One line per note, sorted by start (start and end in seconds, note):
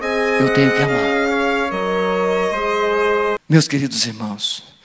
0.00 0.85 C4
0.00 1.69 G#4
0.00 1.27 D#5
0.00 0.44 G#5
0.45 0.87 F#5
0.87 1.71 C#4
0.87 1.70 F5
1.29 2.52 C#5
1.70 2.51 F#3
1.70 2.55 A#4
1.70 3.37 D#5
2.51 3.35 G#3
2.51 3.37 G#4
2.51 3.37 C5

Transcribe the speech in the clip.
eu tenho que amar. Meus queridos irmãos,